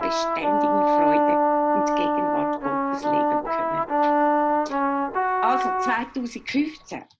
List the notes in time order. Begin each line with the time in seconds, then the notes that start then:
0.00 E4
0.41 D4
2.60 C#4
3.01 D4
3.45 E4
3.88 D4
4.69 C#4
5.14 F#4